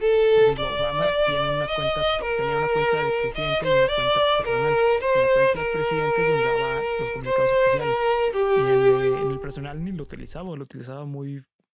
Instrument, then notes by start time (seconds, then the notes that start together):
violin
0.00 A4
0.57 D5
1.67 D#5
2.21 A#4
3.35 D#5
3.63 C5
3.88 D5
4.44 A#4
5.01 C5
5.54 A#4
7.24 C5
7.79 A#4
8.33 G4